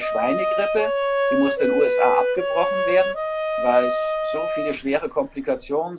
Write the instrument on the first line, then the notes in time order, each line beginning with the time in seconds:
clarinet
0.00 D#5
0.77 C#5
1.57 B4
2.37 C#5
3.15 D#5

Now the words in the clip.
Schweinegrippe, die musste in den USA abgebrochen werden weil es so viele schwere Komplikationen,